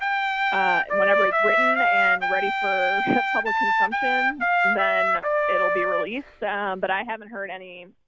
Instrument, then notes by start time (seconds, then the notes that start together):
trumpet
0.00 G5
0.89 D5
1.32 E5
1.75 F5
2.21 G5
3.45 A5
3.91 G5
4.40 F5
4.77 E5
5.23 D5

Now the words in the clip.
uh, whenever it's written and ready for public consumption, then it'll be released. Um, but I haven't heard any